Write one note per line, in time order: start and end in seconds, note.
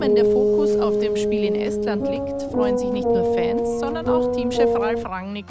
0.00 2.00 G#3
2.00 2.51 C#4
2.53 3.02 B3
3.02 4.04 A#3
4.04 4.54 B3
4.54 5.05 A#3